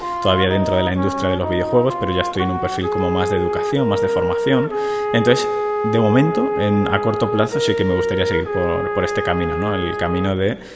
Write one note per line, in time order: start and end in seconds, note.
0.00 0.47 F4
0.48 0.94 D#4
0.94 1.41 C#4
1.41 1.87 D#4
1.87 2.34 F4
2.38 2.82 F#4
2.82 3.76 G#4
3.76 4.70 A#4
4.70 7.50 G#4
7.50 8.44 A#4
8.44 10.31 G#4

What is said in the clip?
todavía dentro de la industria de los videojuegos, pero ya estoy en un perfil como más de educación, más de formación. Entonces, de momento, en, a corto plazo, sí que me gustaría seguir por, este camino, ¿no? El camino de